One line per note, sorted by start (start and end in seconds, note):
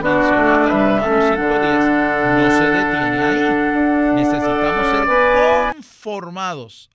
0.00 0.34 B3
0.00 1.02 D4
0.00 0.67 F#4
0.00 0.68 D5
0.36 0.70 A3
0.67 1.03 G3
0.67 1.00 B4
0.67 1.35 E5
1.00 1.37 A3
1.00 1.36 C#4
1.00 4.37 A4
1.35 3.72 D3
1.35 4.39 D4
1.35 5.06 F#5
3.72 4.73 D4
4.40 5.07 A4
4.40 5.72 D5
4.75 5.07 C#4
5.06 5.72 B3
5.06 5.72 B4
5.06 5.72 G#5